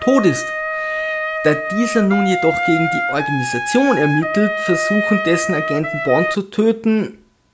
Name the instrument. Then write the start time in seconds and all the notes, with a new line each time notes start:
trumpet
0.00 D#5
2.09 F5
3.17 G#5
4.22 D#5
5.82 E5
6.08 D#5